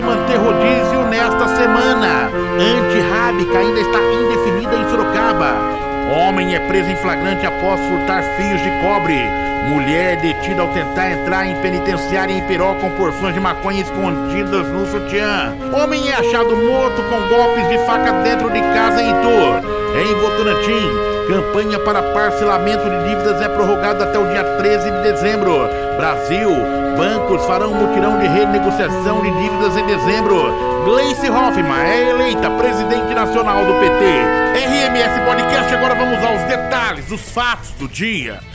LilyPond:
<<
  \new Staff \with { instrumentName = "flute" } { \time 4/4 \tempo 4 = 52 f'4 c''2 cis''4 | dis''4 f''2.~ | f''1~ | f''2. fis''4 |
f''4 dis''2 f''4~ | f''1 | fis''4 a''2 gis''4 | fis''2 e''2 | }
  \new Staff \with { instrumentName = "oboe" } { \time 4/4 c'4 f'4 a'4 ais'4 | gis'1~ | gis'1~ | gis'2 ais'2 |
gis'8 ais'8 c''4.~ c''16 cis''4~ cis''16~ | cis''1~ | cis''1~ | cis''4 b'8 a'8 gis'2 | }
  \new Staff \with { instrumentName = "clarinet" } { \time 4/4 a4 c'4 f'2 | dis'4 cis'2.~ | cis'1~ | cis'2.~ cis'8 dis'8 |
f'8 fis'8 gis'2.~ | gis'1 | cis'4 fis'2 e'4~ | e'4 dis'4 b2 | }
  \new Staff \with { instrumentName = "bassoon" } { \time 4/4 f4 a4 f4 ais4 | c'4 cis'2.~ | cis'4 cis2. | cis'4. c'8 ais8 gis8 ais8 c'8 |
cis'4 gis2 cis4~ | cis2. cis'8 b8 | a8 gis8 fis8 gis8 a8 b8 cis'8 b8 | a4 b4 e2 | }
>>